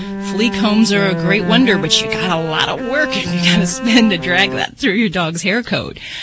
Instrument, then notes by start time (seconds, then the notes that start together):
cello
0.00 G3
0.92 E3
1.38 F3
1.61 G3
1.84 A3
2.31 A#3
2.79 C4
3.24 F3
3.70 C4
4.17 C3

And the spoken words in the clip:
Flea combs are a great wonder, but you got a lot of work if you got to spend to drag that through your dog's hair coat.